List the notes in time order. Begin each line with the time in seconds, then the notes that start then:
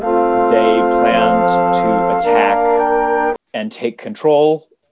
0.00 A3 C4 F4 F5
1.10 F3 A4
2.22 A#3 D4 A#4
2.78 G5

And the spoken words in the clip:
they planned to attack and take control